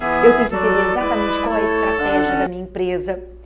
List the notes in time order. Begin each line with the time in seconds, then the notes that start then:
0.00 E3 B3 G#4 E5
0.50 F#3 F#4 A4 D5
0.97 G#3 E4 B4
1.48 A3 A4 C#5
1.97 D3 D4 F#5
2.25 C#4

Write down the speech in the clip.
Eu tenho que entender exatamente qual é a estratégia da minha empresa.